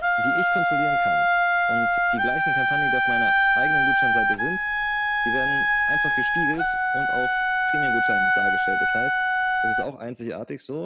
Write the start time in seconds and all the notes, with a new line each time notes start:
0.00 F5
2.17 G5
4.37 G#5
6.57 F#5